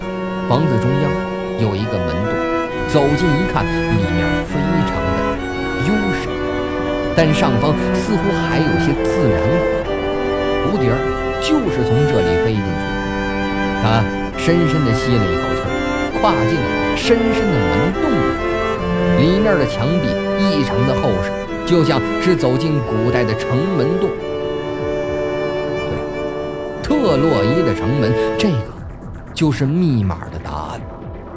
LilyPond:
<<
  \new Staff \with { instrumentName = "violin" } { \time 4/4 \tempo 4 = 67 cis''2 dis''8 e''8 fis''4 | gis''8 fis''8 e''4 fis''4 d''4~ | d''4 g''4 c''4 d''4 | e''4 fis''4 g''2 |
e''4. f''8 g''4 f''4 | e''4 d''2. | e''4 cis''2 d''4~ | d''2 e''4 cis''4 | }
  \new Staff \with { instrumentName = "violin" } { \time 4/4 ais'2 b'2~ | b'4 ais'8 b'8 fis'2 | b'2 a'4 g'4~ | g'4 a'4 b'2 |
g'2 c''8 b'8 a'4 | g'8 c''4. b'2~ | b'4 a'2.~ | a'2 b'4 a'4 | }
  \new Staff \with { instrumentName = "viola" } { \time 4/4 fis'2~ fis'8 e'8 dis'4 | e'8 d'8 cis'2 d'4 | b4 e'2 d'4 | c'2 d'2 |
c'4. d'8 e'8 d'8 c'8 d'8 | e'8 f'16 g'16 a'4 g'2 | e'4. fis'8 g'4 fis'4~ | fis'2 e'2 | }
  \new Staff \with { instrumentName = "cello" } { \time 4/4 fis2 b4 b,4 | e4 fis8 gis8 ais4 b4 | g8 fis8 e4 a4 b4 | c'4 a4 g2 |
c4 c'4 gis4 a8 b8 | c'8 a8 f8 d8 g2 | gis4 a2 d4~ | d2 gis4 a4 | }
>>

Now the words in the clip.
房子中央有一个门洞，走近一看，里面非常的幽深，但上方似乎还有些自然光。蝴蝶就是从这里飞进去的。他深深地吸了一口气儿。跨进了深深的门洞里，里面的墙壁异常的厚实，就像是走进古代的城门洞。对，特洛伊的城门，这个就是密码的答案。